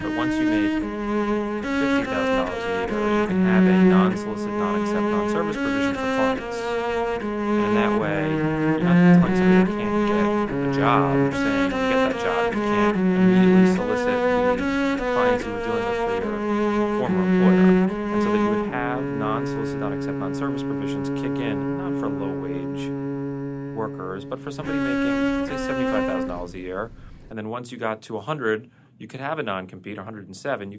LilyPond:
\new Staff \with { instrumentName = "cello" } { \time 4/4 \tempo 4 = 73 dis'4 gis4 cis'8 c'8 ais8 gis8 | fis4 gis4.~ gis16 cis'8 c'8 ais16~ | ais8. gis4 dis4 f8 fis8 gis16~ | gis8. cis4 cis'8 c'8 ais8 gis8 fis16~ |
fis8. b4 cis'8 b8 ais4 gis16~ | gis8. fis4 gis4 cis4~ cis16~ | cis1~ | cis2 cis'4 c'4 | }